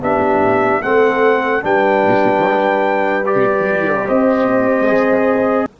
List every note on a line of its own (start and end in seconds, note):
0.00 0.81 B3
0.00 0.82 D4
0.00 0.82 G4
0.00 0.82 E5
0.82 1.63 A3
0.82 1.61 C4
0.82 1.64 A4
0.82 1.63 F#5
1.61 4.07 G3
1.61 3.23 D4
1.61 4.05 B4
1.61 3.26 G5
3.25 4.87 G4
3.25 4.07 D5
4.05 5.66 C4
4.05 5.66 C5
4.05 5.66 D#5
4.87 5.66 G#4